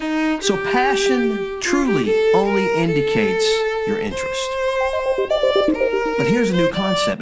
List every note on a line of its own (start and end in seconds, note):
0.00 0.40 D#4
0.41 1.64 G4
1.65 1.85 F4
1.86 2.05 G4
2.05 2.45 A4
2.45 2.86 A#4
2.86 4.09 A4
4.10 5.30 C5
5.30 5.71 D5
5.74 6.52 A#4
6.52 6.72 C5
6.73 7.13 D5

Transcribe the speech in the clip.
So passion truly only indicates your interest. But here's a new concept.